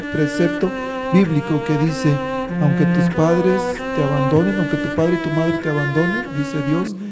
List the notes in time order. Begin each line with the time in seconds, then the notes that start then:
0.00 D4
0.62 C4
1.25 A#3
1.87 C4
2.49 F3
3.12 B3
3.78 C4
4.36 D4
4.99 E4
5.62 F4
6.24 C#4